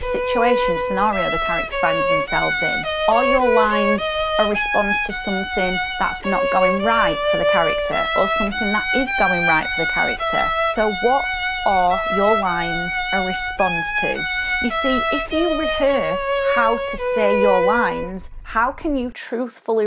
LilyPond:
\new Staff \with { instrumentName = "violin" } { \time 4/4 \tempo 4 = 106 b'2 e''4 cis''4 | fis''4 dis''8 cis''8 b'8 cis''8 dis''4 | gis''4 fis''2 cis''4 | d''2 e''4 fis''4 |
g''4 fis''4 e''4 fis''4~ | fis''4 e''4 fis''2 | gis''4 fis''4 e''4 dis''4 | cis''2 b'2 | }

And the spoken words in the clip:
situation, scenario the character finds themselves in? Are your lines a response to something that's not going right for the character or something that is going right for the character? So, what are your lines a response to? You see, if you rehearse how to say your lines, how can you truthfully